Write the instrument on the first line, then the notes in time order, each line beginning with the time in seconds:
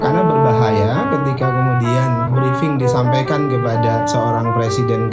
trombone
0.00 A3
0.92 C#4
1.41 F#4
1.84 E4
2.33 C#4
2.79 B3
3.03 D4
3.25 G4
3.73 D4
4.43 F4
4.66 G4